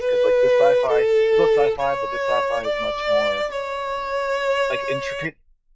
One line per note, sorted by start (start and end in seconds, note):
0.00 0.88 B4
0.88 1.76 A4
1.79 2.63 C#5
2.63 3.51 D5
3.51 5.26 C#5